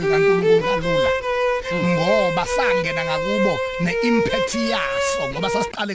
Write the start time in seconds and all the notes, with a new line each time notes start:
0.01 G4
0.42 A4
0.60 B4
0.81 C5
1.21 B4
1.62 C5
2.44 B4
2.83 C5
3.88 A#4
4.28 C5
4.51 C#5
5.34 A#4 B4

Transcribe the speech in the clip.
zikaNkulunkulu kalula. Ngoba sangena ngakubo neimpact yaso ngoba sasiqale